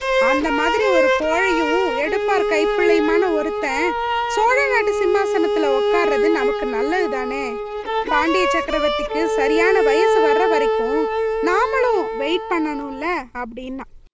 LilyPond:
\new Staff \with { instrumentName = "violin" } { \time 4/4 \tempo 4 = 147 c''4 ais'4 c''4 ais'4~ | ais'4 gis'2.~ | gis'4 ais'2 gis'4~ | gis'1~ |
gis'2.~ gis'16 a'8 b'16~ | b'16 cis''4 d''4 a'4.~ a'16~ | a'1~ | a'1 | }